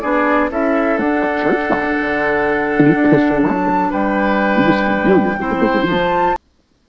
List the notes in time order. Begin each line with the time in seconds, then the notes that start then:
0.00 B3 D4 G#4 D5
0.50 C#4 E4 A4 E5
0.97 D4 F#5
2.00 D3
2.94 D4
3.42 F#3 A5
3.90 G3 B4 G5
5.39 C4 E4 C5
5.85 F3 F4 A5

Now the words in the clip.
a, a church father, an epistle writer. He was familiar with the book of Enoch